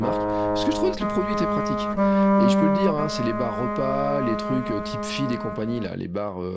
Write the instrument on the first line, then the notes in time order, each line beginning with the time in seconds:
bassoon
0.00 G#2
0.99 G#3
1.95 G3
2.96 G#3